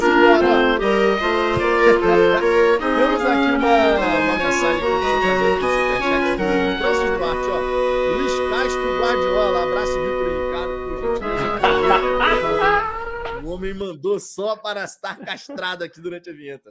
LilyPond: <<
  \new Staff \with { instrumentName = "oboe" } { \time 4/4 \tempo 4 = 150 ais'4 c''4 dis''2 | d''4 c''4 cis''4 dis''4 | f''4 g''4 gis''2 | ais''2 gis''2 |
fis''2 dis''2~ | dis''1~ | dis''1 | e''4 fis''8 e''8 dis''4 e''4 | }
  \new Staff \with { instrumentName = "viola" } { \time 4/4 f'2 ais'4 c''4~ | c''8 ais'8 a'4 ais'4 gis'4~ | gis'4 ais'4 c''4 cis''4~ | cis''8 b'8 cis''8 ais'8 dis''4 cis''8 b'8 |
ais'4 cis''4 b'2~ | b'1~ | b'1~ | b'4 cis''4. b'4. | }
  \new Staff \with { instrumentName = "clarinet" } { \time 4/4 d'4 c'4 g'4 f'4~ | f'2. dis'4 | cis'2 dis'4 f'4 | fis'2. f'4 |
cis'4 fis'2.~ | fis'1~ | fis'1 | gis'4 fis'4. gis'16 a'16 gis'4 | }
  \new Staff \with { instrumentName = "bassoon" } { \time 4/4 ais4 a4 g4 a4 | ais4 f4 ais4 c'4 | cis'4 ais4 gis4 cis'8 b8 | ais8 gis8 fis4 b4 cis'4 |
fis4 ais4 b2~ | b1~ | b2.~ b8 ais8 | gis4 ais4 b4 e4 | }
>>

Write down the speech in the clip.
Simbora, ó. Temos aqui uma, uma mensagem aqui, deixa eu trazer aqui o superchat do Francis Duarte, ó. Luiz Castro Guardiola, abraço Vitor e Ricardo, por gentileza, vinheta. o, homem, o homem mandou só para estar castrado aqui durante a vinheta.